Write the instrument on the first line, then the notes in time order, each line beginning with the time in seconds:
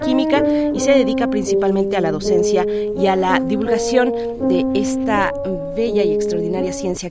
tuba
0.00 D#4
0.38 D4
0.75 C4
1.45 G3
2.23 G#3
2.96 C#4
3.28 C4
3.65 A#3
4.39 C4
5.13 C#4
5.86 G#3
6.57 C#4